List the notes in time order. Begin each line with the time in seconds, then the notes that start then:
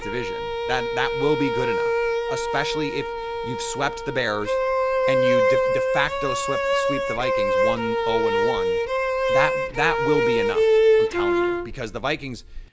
0.00 A#4
4.44 C5
6.07 C#5
7.20 C5
7.76 A#4
8.86 C5
9.74 A#4
10.54 A4
11.13 F4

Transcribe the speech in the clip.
division. That that will be good enough, especially if you've swept the Bears and you de, de facto sweep, sweep the Vikings 1-0 and 1 that that will be enough. I'm telling you, because the Vikings